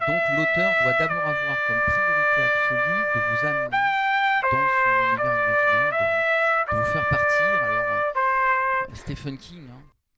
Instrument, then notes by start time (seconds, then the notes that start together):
trumpet
0.00 E5
1.08 D5
3.71 G5
4.43 C5
5.17 D5
5.91 E5
6.67 D5
8.14 C5